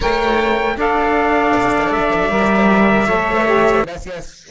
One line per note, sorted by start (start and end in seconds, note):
0.00 0.76 A3
0.00 0.77 A#4
0.00 0.74 C#5
0.00 0.79 G5
0.76 2.29 D4
0.76 2.29 A4
0.76 3.06 D5
0.76 1.92 F5
1.92 3.84 E5
2.29 3.06 G3
2.29 3.06 A#4
3.06 3.84 A3
3.06 3.45 A4
3.06 3.83 C#5
3.45 3.83 G4